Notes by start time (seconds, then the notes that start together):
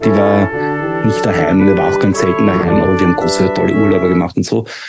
0.00 A3 C#4 E4 A4
0.52 D3 D4 F#4
0.79 E3 G4
1.05 F#3 A4
1.32 D3
1.58 G3 G4 B4
2.11 E4 A4 C#5
2.38 E3
2.64 F#3 D4 D5
3.17 G3 B4 E5
3.71 A3 C#4 A4
3.99 E4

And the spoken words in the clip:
Die war, nicht daheim und er war auch ganz selten daheim, mhm. aber wir haben große, tolle Urlaube gemacht und so.